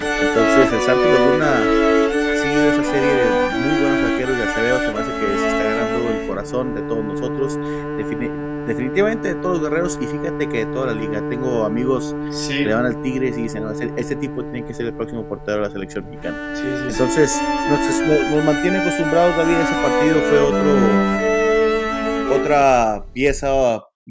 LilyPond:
<<
  \new Staff \with { instrumentName = "violin" } { \time 4/4 \tempo 4 = 85 fis''8 e''8 d''4 e''4 fis''4 | g''2 fis''4 e''4~ | e''4 fis''2.~ | fis''1~ |
fis''1~ | fis''1 | a''4. g''8 fis''8 g''8 fis''4~ | fis''4 e''2. | }
  \new Staff \with { instrumentName = "violin" } { \time 4/4 a'4 b'4 a'2 | b'4 a'2.~ | a'1~ | a'1~ |
a'1~ | a'1~ | a'1 | b'2 a'4. g'8 | }
  \new Staff \with { instrumentName = "viola" } { \time 4/4 d'8 e'8 fis'4 e'4 d'4~ | d'4 e'4 d'4 cis'4~ | cis'4 d'2.~ | d'1~ |
d'1~ | d'1 | e'8 d'8 e'4 d'2~ | d'2. cis'4 | }
  \new Staff \with { instrumentName = "cello" } { \time 4/4 d'8 cis'8 b4 cis'4 d'4 | b4 cis'4 d'4 a4~ | a4 d2.~ | d1~ |
d1~ | d2. d'4 | cis'2 d'4. cis'8 | b8 a8 g4 a2 | }
>>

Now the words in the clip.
Entonces, el Santos Laguna ha seguido esa serie de muy buenos arqueros y Acevedo se me hace que se está ganando el corazón de todos nosotros, defini- definitivamente de todos los guerreros y fíjate que de toda la liga. Tengo amigos sí, que le van al Tigres y dicen, no, este tipo tiene que ser el próximo portero de la selección mexicana. sí. Entonces, nos, nos mantiene acostumbrados, David, ese partido fue otro, otra pieza